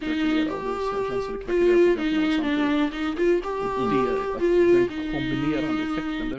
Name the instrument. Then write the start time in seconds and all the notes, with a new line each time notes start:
viola
0.01 D#4
0.49 G4
1.48 F4
1.97 D#4
2.42 D4
2.92 D#4
3.16 F4
3.43 G4
4.39 F4
4.89 D#4